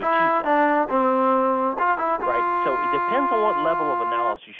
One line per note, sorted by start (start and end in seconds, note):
0.01 0.44 E4
0.44 0.88 D4
0.89 1.76 C4
1.78 1.98 F4
1.98 2.20 E4
2.20 4.36 F4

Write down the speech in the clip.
achieve that. Right? So it depends on what level of analysis